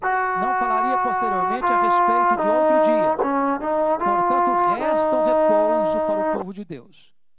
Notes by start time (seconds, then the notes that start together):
0.03 F#4
1.61 F4
2.37 D#4
3.22 C#4
3.60 D#4
3.99 F4
4.79 D#4